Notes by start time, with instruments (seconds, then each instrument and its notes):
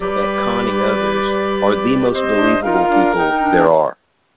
0.00 bassoon G3, clarinet G4, oboe B4, flute D5
2.11 bassoon C4, oboe C5, flute D#5
2.35 bassoon D4
2.62 bassoon D#4, clarinet F4, oboe A#4, flute F5
2.89 bassoon D4
3.15 clarinet D#4, bassoon D#4, flute G5
3.42 clarinet D4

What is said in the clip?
at conning others are the most believable people there are.